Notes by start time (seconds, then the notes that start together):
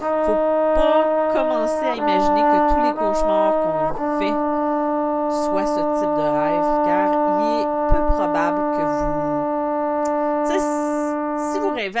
0.00 D#4
1.97 D4
2.95 D#4
3.97 D4